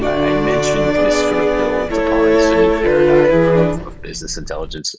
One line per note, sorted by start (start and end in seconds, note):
0.00 0.95 D3
0.00 1.88 D4
0.00 0.94 F#4
0.00 1.89 D5
0.95 1.89 B3
0.95 1.89 G#4
1.89 2.84 A3
1.89 2.82 E4
1.89 3.30 A4
1.89 2.83 C#5
2.82 3.31 D3
2.82 3.29 F4
2.82 3.77 B4
3.29 3.78 E3
3.29 3.52 E4
3.29 3.77 G#4
3.54 3.78 D4